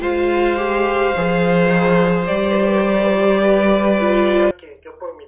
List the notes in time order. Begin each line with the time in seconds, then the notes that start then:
0.00 G#3 F4 C5 F5
0.57 G4
1.16 F3 G#4
2.27 G3 G4 D5
3.41 B4
3.99 F4